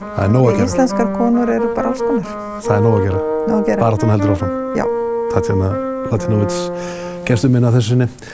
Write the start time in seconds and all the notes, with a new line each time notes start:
0.00 G#3
0.45 G3
0.69 F3
0.88 G3
1.32 G#3
1.56 A#3
1.76 C4
1.97 A#3
2.22 G#3
2.63 A#3
3.09 D#3
3.96 D#4
4.17 D4
4.38 C4
4.80 A#3
5.68 C4
6.17 F3